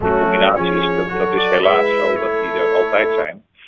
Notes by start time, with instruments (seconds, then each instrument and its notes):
0.00 tuba F#3, trombone A3, horn C#4, trumpet F#4
0.54 tuba F3, trombone C#4, horn G#4, trumpet C#5
1.08 tuba F#3, trombone F#4, horn A4
1.36 trumpet D5
1.62 tuba G#3, trombone E4, horn B4, trumpet E5
2.15 tuba A3, horn A4, trumpet C#5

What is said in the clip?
die, combinaties, dat, dat is helaas zo dat die er altijd zijn.